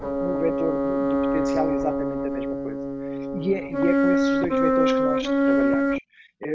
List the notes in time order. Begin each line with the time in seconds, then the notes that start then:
0.00 C#3
3.71 C#4
4.48 C4
5.23 C#4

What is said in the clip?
No vetor do, do potencial, exatamente a mesma coisa. E é, e é, com esses dois vetores que nós trabalhamos.